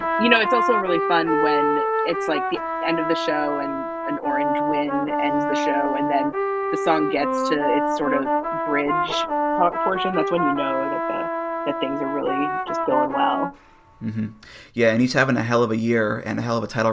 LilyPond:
\new Staff \with { instrumentName = "trombone" } { \time 4/4 \tempo 4 = 142 e'4 f'4 g'4 a'4~ | a'4 g'8 fis'8 e'2~ | e'2 d'4. cis'8 | d'2. g'4~ |
g'4 c'4 d'4 c'8 d'8 | e'4 f'8 e'8 d'4 e'8 fis'8 | g'8 f'8 e'2.~ | e'4 fis'4 e'8 d'8 cis'4 | }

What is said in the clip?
you know, it's also really fun when it's like the end of the show and an orange win ends the show and then the song gets to its sort of bridge portion. That's when you know that the that things are really just going well. hmm Yeah, and he's having a hell of a year and a hell of a title